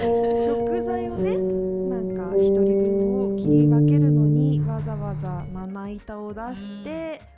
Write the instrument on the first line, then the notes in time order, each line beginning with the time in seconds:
tuba
0.00 A#3
1.15 F#3
2.30 G3
3.44 D3